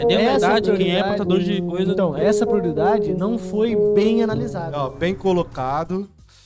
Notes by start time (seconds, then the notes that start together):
0.00 A#3
0.30 G#3
0.62 F#3
1.25 F3
1.84 F#3
2.18 G#3
2.46 A#3
2.75 G#3
3.06 F#3
3.69 G#3
4.32 C#3